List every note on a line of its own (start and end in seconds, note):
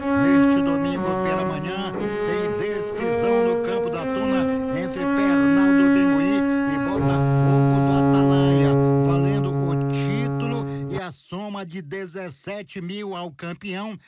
0.00 0.95 C#4
0.95 1.95 F#3
1.99 2.99 G#3
2.99 3.98 A#3
3.98 4.96 C4
4.96 6.96 C#4
6.98 10.98 C#3